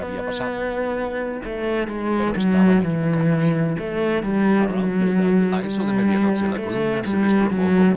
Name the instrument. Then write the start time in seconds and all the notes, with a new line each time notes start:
cello
0.00 B3
1.44 A3
1.87 G#3
2.35 F#3
2.82 E3
3.78 A3
4.22 G3
4.68 F#3
5.61 G3
6.56 A3
7.05 G3
7.50 F#3